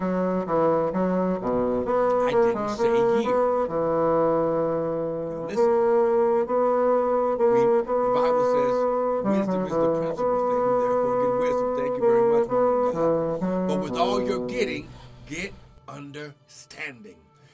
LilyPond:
\new Staff \with { instrumentName = "bassoon" } { \time 4/4 \tempo 4 = 130 fis4 e4 fis4 b,4 | b4 ais8 gis8 ais4 b4 | e1 | ais2 b2 |
ais4 b2. | g8 fis8 e4 b2~ | b2 ais4 b4 | e4 fis4 b,2 | }